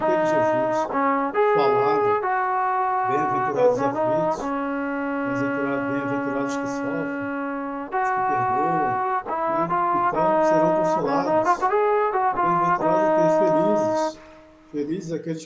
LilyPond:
\new Staff \with { instrumentName = "trombone" } { \time 4/4 \tempo 4 = 136 dis'2 cis'4 gis'4~ | gis'4 fis'2. | b8 cis'8 dis'4 cis'2~ | cis'1~ |
cis'2 fis'2~ | fis'4 e'4 f'4 dis'4~ | dis'4 cis'8 dis'8 f'16 fis'16 gis'4 fis'8 | f'4 dis'2. | }